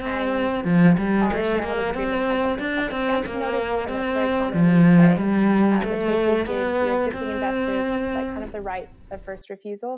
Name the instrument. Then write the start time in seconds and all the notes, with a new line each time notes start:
cello
0.00 C4
0.64 F3
0.98 G3
1.32 A3
1.62 A#3
1.94 C4
2.59 D4
2.91 C4
3.26 A#3
3.88 C4
4.52 F3
5.16 G3
5.84 A3
6.46 B3
7.13 C4